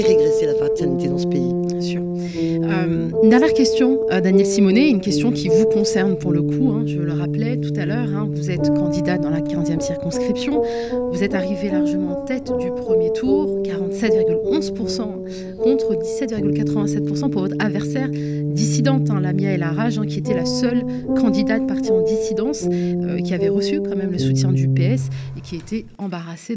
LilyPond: \new Staff \with { instrumentName = "tuba" } { \time 4/4 \tempo 4 = 77 a4 f2 e4 | a4. g8 fis8 d8 a4 | d2. d'4~ | d'8 cis'8 b8 ais8 b8 cis'8 d'8 cis'8 |
b8 a8 g4 a8 g8 fis4 | a4 d2.~ | d2 b4 c'4 | a4 f4 g4 c4 | }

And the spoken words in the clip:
régresser la fraternité dans ce pays. Bien sûr. Euh, une dernière question, euh, Daniel Simonet, une question qui vous concerne pour le coup. Hein, je le rappelais tout à l'heure, hein, vous êtes candidat dans la 15e circonscription. Vous êtes arrivé largement en tête du premier tour, 47,11% contre 17,87% pour votre adversaire dissidente, hein, Lamia El Araj, hein, qui était la seule candidate partie en dissidence, euh, qui avait reçu quand même le soutien du PS et qui était embarrassée